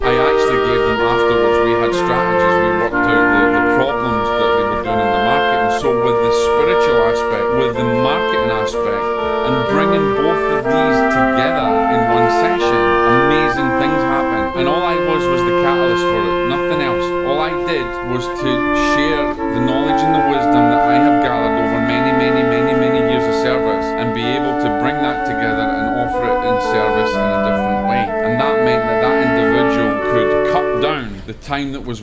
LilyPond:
<<
  \new Staff \with { instrumentName = "flute" } { \time 4/4 \tempo 4 = 62 dis''4 d''4 c''4 ais'4 | d''4 f''4 d''2 | c''4 d''2 e''4 | f''4 g''2 a''4~ |
a''1~ | a''8 g''8 f''4 e''2~ | e''4 fis''2. | e''8 fis''16 g''16 e''4. d''4. | }
  \new Staff \with { instrumentName = "oboe" } { \time 4/4 ais'2 a'4 f'4 | ais'4 c''4 ais'2 | c''4 ais'4. a'8 g'4 | a'4 d''4 c''2~ |
c''2. d''4 | a'1~ | a'2. b'4~ | b'4 a'2. | }
  \new Staff \with { instrumentName = "clarinet" } { \time 4/4 g'4 f'2 d'4 | f'1~ | f'2 g'4 c'4~ | c'8 f'4. e'4 f'4~ |
f'1 | e'4 d'4 cis'2~ | cis'4 d'2.~ | d'2 cis'4 fis'4 | }
  \new Staff \with { instrumentName = "bassoon" } { \time 4/4 dis4 ais4 f4 ais,4 | ais4 a4 ais2 | a4 ais8 a8 g8 a8 ais8 c'8 | a4 ais4 c'4 f4~ |
f2 f'4 d'4 | cis'4 d'4 a2~ | a4 d'4 cis'4 b8 a8 | g4 a2 d4 | }
>>